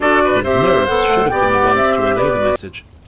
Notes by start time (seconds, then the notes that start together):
0.00 D4 F#4 A4 D5
0.24 B4
0.43 C4 G4 C5 E5
0.86 B3 A4 F#5
1.07 A3
1.29 B3 G4 D5 G5
1.52 F#5
1.73 C4 E5
1.95 C5
2.14 B3 B4 D5
2.38 F#4